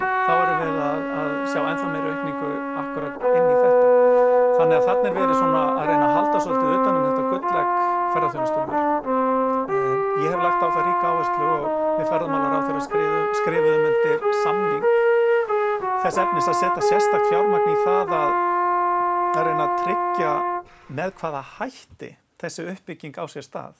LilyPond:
\new Staff \with { instrumentName = "trombone" } { \time 4/4 \tempo 4 = 93 fis'4 cis'2.~ | cis'4 b2. | c'4 d'4 c'4. f'8~ | f'4 dis'8 d'8 c'4 g'4 |
f'2 dis'4 cis'4 | gis'4 ais'4 gis'4 ais'4 | gis'8 fis'8 f'4 gis'2 | f'1 | }